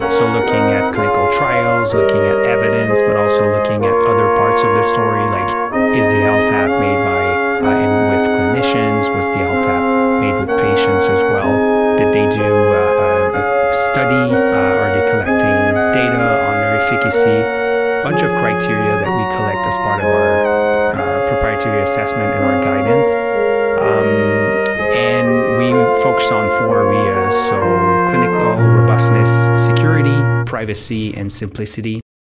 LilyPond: <<
  \new Staff \with { instrumentName = "trumpet" } { \time 4/4 \tempo 4 = 63 fis''4 f''4 dis''2 | cis''2 dis''4 f''4 | fis''4 f''2 fis''4 | gis''2 f''4 fis''4 |
gis''8 fis''8 f''4 fis''4 gis''4 | ais''4 gis''8 fis''8 f''2~ | f''4 dis''2 f''4 | cis''4 c''4 ais'2 | }
  \new Staff \with { instrumentName = "horn" } { \time 4/4 ais'4 gis'8 cis''4. c''4 | ais'2 gis'2~ | gis'2. ais'4 | gis'4 c''4 cis''2 |
dis''4 cis''2.~ | cis''4 c''4 cis''2~ | cis''2 c''2~ | c''8 ais'4 a'8 f'2 | }
  \new Staff \with { instrumentName = "trombone" } { \time 4/4 cis'8 dis'8 f'4 ais'4 gis'4 | f'2 dis'4 cis'4 | dis'4 cis'4 c'4 cis'4 | dis'4 gis'2 ais'4 |
gis'2 ais'4 gis'4 | fis'8 f'8 dis'4 gis'2 | ais'2 gis'8 g'8 f'4~ | f'8 fis'8 f'8. dis'16 cis'2 | }
  \new Staff \with { instrumentName = "tuba" } { \time 4/4 ais8 c'8 cis'4 g4 gis4 | ais2 c'4 cis'4 | c'4 cis'4 c'4 ais4 | c'4 gis4 cis'4 c'8 ais8 |
c'4 cis'4 ais4 f4 | fis4 gis4 cis'4. c'8 | ais8 gis8 g4 gis4 a4 | ais4 f4 ais,2 | }
>>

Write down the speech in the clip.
So, looking at clinical trials, looking at evidence, but also looking at other parts of the story, like is the health app made by uh, and with clinicians? Was the health app made with patients as well? Did they do uh, a study? Uh, are they collecting data on their efficacy? A Bunch of criteria that we collect as part of our uh, proprietary assessment and our guidance. Um, and we focus on four areas. So clinical robustness, security, privacy, and simplicity